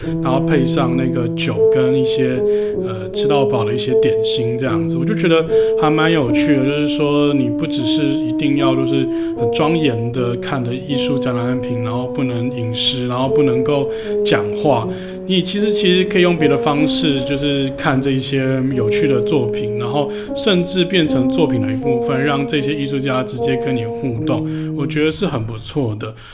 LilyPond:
\new Staff \with { instrumentName = "tuba" } { \time 4/4 \tempo 4 = 77 e2 a4 gis8 fis8 | gis4 a4 e4 a4 | d'2 dis'4 e'4 | ais4 fis4 b2~ |
b4 a4 gis4 fis4 | gis4 ais8 c'8 cis'4 cis4 | gis2 cis'4 c'4 | ais4 gis4 ais4 dis4 | }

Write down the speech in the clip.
然后配上那个酒跟一些。呃，吃到饱的一些点心这样子，我就觉得还蛮有趣的。就是说，你不只是一定要就是很庄严的看的艺术展览品，然后不能饮食，然后不能够讲话。你其实其实可以用别的方式，就是看这一些有趣的作品，然后甚至变成作品的一部分，让这些艺术家直接跟你互动。我觉得是很不错的。